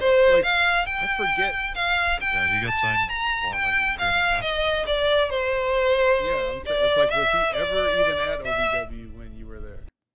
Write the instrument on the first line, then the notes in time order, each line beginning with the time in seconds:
violin
0.00 C5
0.43 F5
0.85 G5
1.75 F5
2.20 G5
2.67 A5
3.09 A#5
3.52 G5
3.98 F5
4.41 D#5
4.86 D5
5.30 C5
6.66 D5
7.10 E5
7.53 D5
8.44 E5